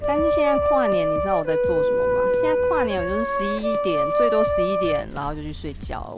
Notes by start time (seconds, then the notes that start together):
0.00 D5
1.44 B4
2.88 C#5
3.62 D5